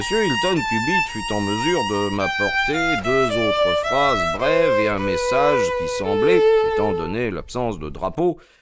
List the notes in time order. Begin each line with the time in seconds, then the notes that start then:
0.00 A#5
0.56 A5
1.08 A#5
2.19 G5
2.72 F5
3.04 E5
3.29 D5
3.83 E5
4.39 C5
4.97 B4
6.03 A4